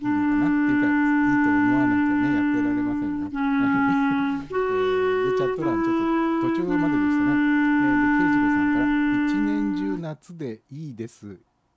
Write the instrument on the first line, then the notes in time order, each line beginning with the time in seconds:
clarinet
0.00 D4
3.31 C#4
4.50 F#4
5.58 E4
6.66 D4